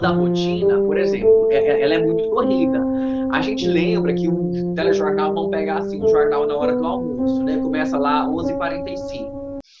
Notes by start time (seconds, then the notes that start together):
0.01 F3
0.59 G3
1.21 A3
2.41 C4
3.61 F3
4.80 G3
6.01 A3
6.59 B3
7.17 C4
8.42 C#4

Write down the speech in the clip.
da rotina, por exemplo, é, é, ela é muito corrida. A gente lembra que um telejornal, vamos pegar assim, um jornal na hora do almoço, né? Começa lá 11h45.